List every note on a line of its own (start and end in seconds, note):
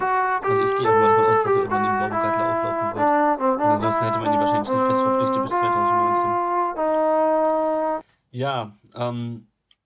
0.00 0.42 F#4
0.43 0.84 G4
0.84 1.46 A4
1.46 1.67 G4
1.70 2.11 F#4
2.11 2.96 E4
2.96 3.38 D4
3.39 3.58 C4
3.58 3.79 D4
3.81 4.23 E4
4.23 4.65 D4
4.66 5.50 C4
5.50 6.76 F4
6.76 8.01 D#4